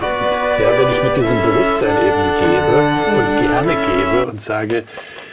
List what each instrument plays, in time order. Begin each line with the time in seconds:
0.00 cello B3, trombone F#4, viola B4, violin D5
0.62 trombone G4
1.20 cello C#4, trombone E4, viola A4, violin E5
1.80 cello D4, trombone D4, violin F#5
2.46 cello D3
3.03 cello D4
3.63 cello C#4, trombone E4, violin E5